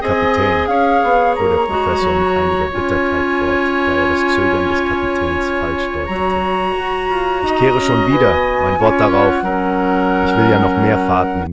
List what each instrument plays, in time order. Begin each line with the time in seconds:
0.00 bassoon C4, clarinet G#4, oboe D#5, flute G#5
0.66 bassoon C#4, oboe C#5, flute F5
1.03 bassoon B3
1.34 bassoon A#3, flute A#5
1.67 bassoon G#3, clarinet F#4
2.00 bassoon F#3
2.71 bassoon C#4, clarinet F4, flute G#5
6.05 bassoon F#3, clarinet F#4, flute A#5
6.76 bassoon F#4
7.09 bassoon F4
7.42 bassoon D#4, oboe D#5
7.76 bassoon C#4
8.09 bassoon B3, flute G#5
8.77 bassoon C#4, clarinet F4, oboe C#5
9.11 flute F#5
9.42 bassoon F#3, clarinet C#4, oboe A#4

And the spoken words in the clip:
Kapitän, fuhr der Professor mit einiger Bitterkeit fort, da er das Zögern des Kapitäns falsch deutete. Ich kehre schon wieder, mein Wort darauf. Ich will ja noch mehr Fahrten in